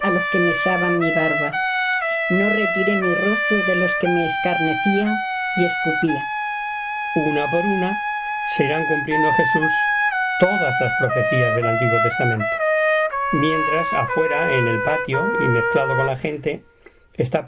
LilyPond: \new Staff \with { instrumentName = "trumpet" } { \time 4/4 \tempo 4 = 119 d''2 e''4 fis''4 | e''2 d''2 | g''2 fis''2 | gis''1~ |
gis''2 a''4 gis''4 | fis''2 dis''4 e''4 | fis''8 e''8 dis''4 cis''2 | b'2 ais'2 | }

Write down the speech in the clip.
a los que mesaban mi barba. No retiré mi rostro de los que me escarnecían y escupía. Una por una se irán cumpliendo Jesús todas las profecías del Antiguo Testamento. Mientras afuera, en el patio y mezclado con la gente, está